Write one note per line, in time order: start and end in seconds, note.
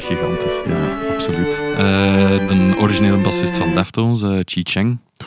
0.00 0.32 B3
0.00 0.63 F#4
0.00 0.66 B4
0.00 0.67 D5
0.32 0.64 A3
0.63 0.96 G3
0.63 1.27 C#4
0.63 0.99 G4
0.63 1.30 E5
0.96 1.28 A3
0.96 1.95 A4
1.30 1.91 D3
1.30 2.56 D4
1.30 1.93 F#5
1.91 2.55 G3
1.91 2.56 B4
1.91 3.18 G5
2.56 3.19 C4
2.56 3.20 E4
2.56 3.83 C5
3.18 3.83 F3
3.18 3.52 F4
3.18 3.82 A5
3.53 3.83 E4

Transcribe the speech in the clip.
Gigantisch, ja, Ja. absoluut. Eh, de originele bassist van Deftones, eh Chi Cheng,